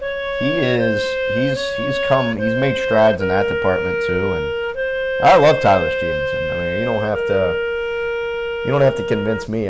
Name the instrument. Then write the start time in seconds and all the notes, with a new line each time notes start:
clarinet
0.00 C#5
0.79 C5
1.55 C#5
2.38 C5
3.18 A#4
4.74 C5
7.12 A#4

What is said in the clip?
he is, he's he's come, he's made strides in that department too, and. I love Tyler Stephenson. I mean, you don't have to. You don't have to convince me.